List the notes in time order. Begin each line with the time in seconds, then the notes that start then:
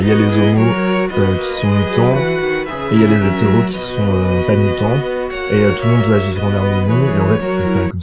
0.00 B3 D#4 D#5
0.06 F#4
0.29 E4 G#4
0.55 F#3 F#4 A#4 C#5
1.08 B3 B4 D#5
1.35 A#3
1.62 G#3 G#4
1.86 F#3
2.12 E3 F#4 F#5
2.41 D#3
2.65 C#3 G#4 E5
2.93 E4 A#4
3.05 G#4
3.17 F#3 C#4 A#4
3.45 F#4
3.71 B2 B4 D#5
4.77 B3
5.29 A#3 C#5 F#5
5.81 E5
6.34 B3 B4 D#5
6.86 E3 G#4 C#5
7.39 F#3 F#4 A#4
7.65 E4